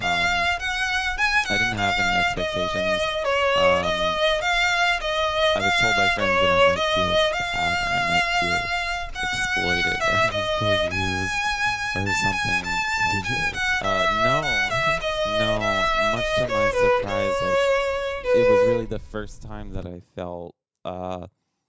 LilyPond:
\new Staff \with { instrumentName = "violin" } { \time 4/4 \tempo 4 = 102 f''4 fis''4 gis''8 fis''8 f''4 | dis''4. cis''4 dis''4 f''8~ | f''8 dis''4 f''4 cis''4 dis''8~ | dis''8 f''2. fis''8~ |
fis''4 e''8 dis''4 gis''4.~ | gis''8 a''8 gis''8 a''4 gis''8 fis''8 e''8~ | e''8 fis''8 e''8 dis''4 e''4 dis''8 | cis''8 b'8 cis''2 b'4 | }